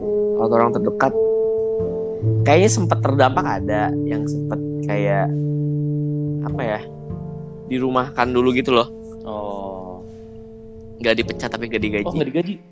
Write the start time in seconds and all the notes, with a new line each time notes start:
0.00 G#3
1.09 A3
2.21 A2
3.34 D3
6.65 A3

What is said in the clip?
kalau orang terdekat kayaknya sempat terdampak ada yang sempat kayak apa ya dirumahkan dulu gitu loh Oh. nggak dipecat tapi nggak digaji Oh, nggak digaji.